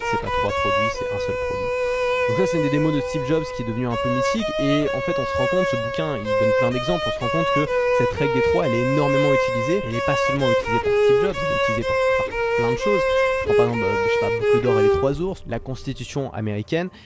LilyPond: \new Staff \with { instrumentName = "violin" } { \time 4/4 \tempo 4 = 127 ais'8 b'8 cis''4 b'2~ | b'1~ | b'16 cis''4 dis''4 cis''4.~ cis''16~ | cis''4~ cis''16 c''4 dis''4 cis''8.~ |
cis''16 b'4 ais'4 c''4.~ c''16~ | c''4 cis''4 c''8 ais'8 gis'4 | cis''4 c''4 ais'4 c''4~ | c''8 gis'8 ais'4. gis'8 g'4 | }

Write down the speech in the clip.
C'est pas trois produits, c'est un seul produit. Donc ça c'est une des démos de Steve Jobs qui est devenu un peu mythique et en fait on se rend compte, ce bouquin il donne plein d'exemples, on se rend compte que cette règle des trois elle est énormément utilisée, elle est pas seulement utilisée par Steve Jobs, elle est utilisée par, par plein de choses. Tu prends par exemple, euh, je sais pas, Boucle d'or et les trois ours. La Constitution américaine